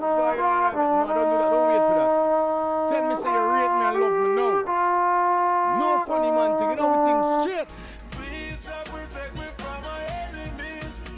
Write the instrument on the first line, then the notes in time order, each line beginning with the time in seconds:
trombone
0.00 D#4
0.37 F4
0.73 D4
1.07 D#4
3.25 F4
3.94 G4
4.66 F4
6.07 D#4
6.78 D4